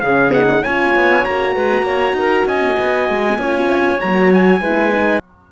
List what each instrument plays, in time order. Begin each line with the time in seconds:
0.00 cello C#3, horn C#4, clarinet G#4, trumpet F5
0.33 horn D#4, trumpet F#5
0.63 cello C#4, horn F4, clarinet C#5, trumpet G#5
0.95 cello B3
1.22 cello A#3, horn F#4, trumpet A#5
1.55 cello G#3, clarinet B4
1.82 cello A#3, clarinet C#5
2.12 cello D#4, clarinet A#4
2.45 cello C#4, clarinet D#5, trumpet G#5
2.79 cello B3
3.09 cello G#3
3.38 cello C#4, horn F4, clarinet C#5
4.00 cello F#3, horn F#4, trumpet A#5
4.33 trumpet G#5
4.60 cello G#3, horn E4, clarinet B4
4.91 horn D#4